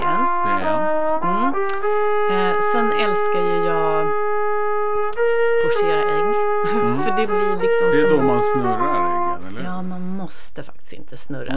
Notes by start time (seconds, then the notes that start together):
0.00 F4
0.62 D#4
1.21 F4
1.53 G4
1.81 G#4
5.15 A#4
5.75 G#4
6.97 F#4
7.27 G#4
7.59 A#4
8.19 G#4
8.63 F#4
8.78 F4